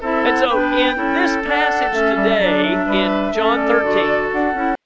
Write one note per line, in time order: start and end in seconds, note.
0.00 0.49 C4
0.00 0.50 E4
0.00 0.48 A4
0.00 0.23 E5
0.23 0.47 F#5
0.48 0.95 B3
0.48 0.94 D4
0.48 0.96 B4
0.48 1.45 G5
0.94 1.43 C#4
0.94 1.42 E4
0.94 2.86 A4
1.43 1.91 D4
1.43 1.93 F#5
1.92 2.15 A3
1.92 2.39 C#4
1.92 2.40 E5
2.15 2.38 G3
2.38 2.86 F#3
2.38 3.37 D4
2.38 2.63 D5
2.63 3.55 E5
2.86 3.32 G3
2.86 3.33 B4
3.32 3.80 A3
3.32 3.82 C#4
3.32 4.75 A4
3.55 4.26 D5
3.82 4.30 D3
3.82 4.54 F#4
4.32 4.53 D4
4.32 4.75 F#5
4.53 4.75 C#4
4.53 4.75 E4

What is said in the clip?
And so, in this passage today, in John 13,